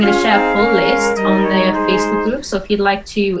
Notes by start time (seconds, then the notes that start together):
0.00 C#4 F4 G#4 F5
0.27 C4 D#4
0.58 A#3 C#4 A#4
0.89 G#3
1.16 G3 D#4 D#5
1.43 C#5
1.71 G#3 G#4 C5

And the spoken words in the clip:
going to share a full list on the Facebook group. So if you'd like to,